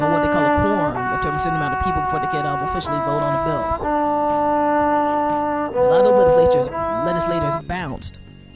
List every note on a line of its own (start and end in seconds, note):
0.00 0.94 D4
0.95 2.84 F#4
2.84 3.80 E4
3.82 5.71 D4
5.71 6.67 B3
6.67 7.61 E4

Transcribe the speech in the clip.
a, what they call a quorum in terms of the amount of people before they can um, officially vote on the bill. A lot of those legislators legislators bounced,